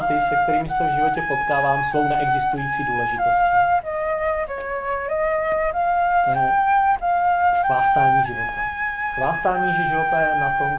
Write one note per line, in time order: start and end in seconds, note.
0.00 0.63 F5
0.67 1.14 F#5
1.14 1.91 G#5
1.91 2.55 F#5
2.56 3.18 G#5
3.18 3.81 F5
3.83 4.46 D#5
4.47 5.08 C#5
5.08 5.72 D#5
5.72 6.34 F5
6.34 6.97 G5
7.00 7.63 F5
7.63 8.24 G5
8.24 9.50 G#5
9.53 10.77 G5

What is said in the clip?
ty, se kterými se v životě potkávám svou neexistující důležitostí. To je chvástání života. Chvástání života je na tom,